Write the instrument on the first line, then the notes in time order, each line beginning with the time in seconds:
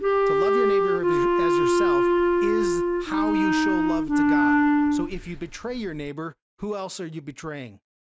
clarinet
0.00 G4
1.00 F4
3.06 D#4
4.06 D4